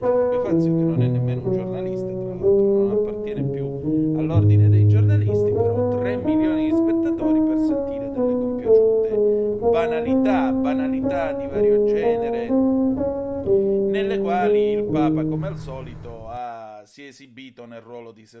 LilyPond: \new Staff \with { instrumentName = "tuba" } { \time 4/4 \tempo 4 = 125 b4 e4 b,4 fis4~ | fis4 g4 gis4 cis4 | dis4 gis,2 gis8 ais8 | b4 dis'4 e'4 dis'4 |
cis'4 b4 a4 gis4 | ais4 c'2 cis'4 | gis4 ais4 c'4 cis'4 | g2 gis4 dis4 | }